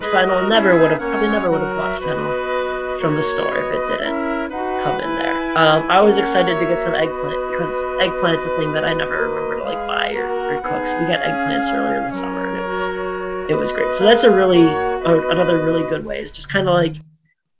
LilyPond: <<
  \new Staff \with { instrumentName = "flute" } { \time 4/4 \tempo 4 = 120 dis''4 e''4 fis''4. e''8 | dis''2 cis''4 dis''4 | e''4 fis''4 gis''2 | fis''4 e''4 dis''2~ |
dis''2.~ dis''16 f''8.~ | f''16 fis''2 f''4.~ f''16~ | f''16 cis''2~ cis''8. dis''4 | f''4 fis''4 dis''2 | }
  \new Staff \with { instrumentName = "oboe" } { \time 4/4 b'8 ais'8 gis'4 cis''4 ais'4 | b'2 cis''4. b'8 | ais'4 b'2. | cis''2 b'2~ |
b'1~ | b'16 ais'4 gis'2~ gis'8.~ | gis'16 ais'2~ ais'8. b'4~ | b'4 cis''4 b'2 | }
  \new Staff \with { instrumentName = "clarinet" } { \time 4/4 gis'8 fis'8 e'8 dis'8 cis'4 fis'4~ | fis'1 | e'4 fis'4 e'2 | cis'4 fis'2.~ |
fis'2.~ fis'16 gis'8.~ | gis'16 fis'4 dis'4 cis'4.~ cis'16~ | cis'4~ cis'16 fis'2~ fis'8. | gis'4 fis'2. | }
  \new Staff \with { instrumentName = "bassoon" } { \time 4/4 gis4 cis'8 b8 ais8 gis8 fis4 | b2 ais4 b4 | cis'4 dis'4 e'2 | ais2 b2~ |
b2~ b16 ais4 gis8.~ | gis16 ais4 b4 cis'4 cis8.~ | cis16 fis2~ fis8. b4 | ais8 gis8 ais4 b2 | }
>>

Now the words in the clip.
fennel never would have probably never would have bought fennel from the store if it didn't come in there. Um, I was excited to get some eggplant because eggplant's a thing that I never remember to like buy or, or cook. So we got eggplants earlier in the summer and it was it was great. So that's a really uh, another really good way is just kind of like